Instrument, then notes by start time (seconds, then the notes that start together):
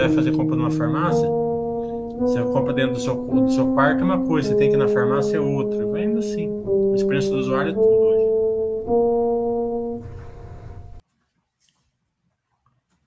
tuba
0.00 D#3
1.07 A#3
2.18 B3
3.31 C4
4.42 G#3
6.65 G3
7.74 A3
8.87 A#3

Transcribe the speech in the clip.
vai fazer compra numa farmácia, você compra dentro do seu, do seu quarto é uma coisa, você tem que ir na farmácia é outra. Vai indo assim. A experiência do usuário é tudo hoje.